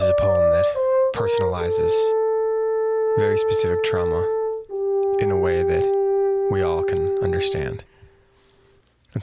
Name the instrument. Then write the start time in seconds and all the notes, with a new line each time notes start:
horn
0.00 D5
0.74 C5
1.15 A#4
1.57 A4
4.69 G4